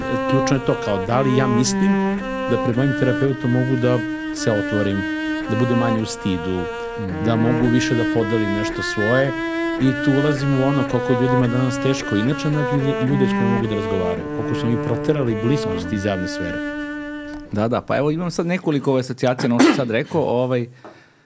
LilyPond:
\new Staff \with { instrumentName = "cello" } { \time 4/4 \tempo 4 = 110 c'4 ais4 gis4 g4 | c'4 d'4 dis'2 | d'4 dis'4 c'4 ais4~ | ais4 dis4 dis'4 e'4 |
f'4 e'4 d'4 cis'4 | b4 cis'4 d'8 cis'8 b8 a8 | g4 a4 d2 | a4 d'2. | }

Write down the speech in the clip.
ključno je to, kao da li ja mislim da pred mojim terapeutom mogu da se otvorim, da bude manje u stidu, mm. da mogu više da podelim nešto svoje i tu ulazimo u ono koliko ljudima danas teško inače nađu ljude s kojima mogu da razgovaraju, koliko smo mi proterali bliskost iz javne sfere. Da, da, pa evo imam sad nekoliko ove asocijacije na ono što sad rekao, ovaj,